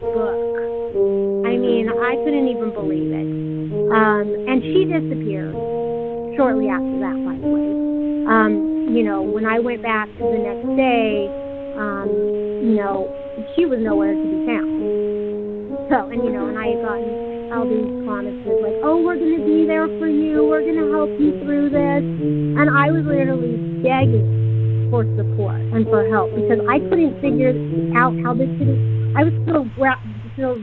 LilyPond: \new Staff \with { instrumentName = "tuba" } { \time 4/4 \tempo 4 = 65 ais4 g4 ais4 dis4 | gis4 dis4 ais4 c'4 | d'4 dis'4 gis4 ais8 c'8 | cis'4 gis4 cis'4 dis'4 |
gis4 cis'8 b8 ais4 b4 | a4 gis4 a8 gis8 fis8 e8 | d4 e4 a,2 | a8 gis8 fis8 d8 e4 a,4 | }